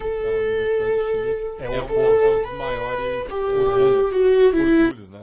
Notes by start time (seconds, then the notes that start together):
0.00 A4
1.64 B4
1.89 A4
2.44 B4
3.30 G4
4.11 F#4
4.52 E4